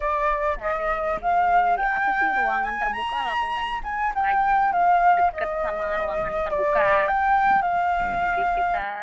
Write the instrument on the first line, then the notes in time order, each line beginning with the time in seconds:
flute
0.00 D5
0.60 D#5
1.21 F5
1.76 G5
2.63 G#5
2.93 A#5
3.83 G#5
4.14 G5
4.72 F5
5.32 D#5
6.50 D5
7.07 G5
7.62 F5